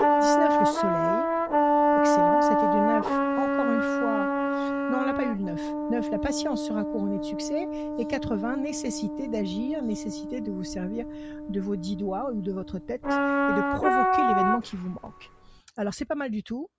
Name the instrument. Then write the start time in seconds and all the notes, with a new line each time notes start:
trombone
0.00 D4
0.73 E4
1.50 D4
3.07 C#4
5.35 D4
13.04 C#4
13.83 F#4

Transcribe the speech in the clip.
19, le soleil. Excellent. 7 et 2, 9, encore une fois. Non, on n'a pas eu le 9. 9, la patience sera couronnée de succès. Et 80, nécessité d'agir, nécessité de vous servir de vos dix doigts ou de votre tête et de provoquer l'événement qui vous manque. Alors c'est pas mal du tout.